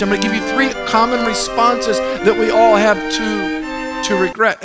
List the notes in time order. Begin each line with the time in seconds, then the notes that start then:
0.00 G3 D4 B4 G5
0.37 A3 C5
0.71 B3 G4 D5 F5
1.44 C4 C5 D#5
2.15 D4 F4 A#4 F5
2.87 D#4 G5
2.93 D#4
3.61 C4 C5 A5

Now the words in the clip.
I'm going to give you three common responses that we all have to, to regret.